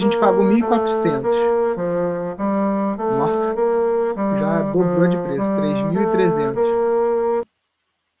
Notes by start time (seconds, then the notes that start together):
0.00 A#3
0.60 A3
1.22 A#3
1.76 F3
2.38 G3
2.97 A3
3.55 A#3
4.15 G3
4.78 F3
5.37 G3
5.93 A3
6.54 A#3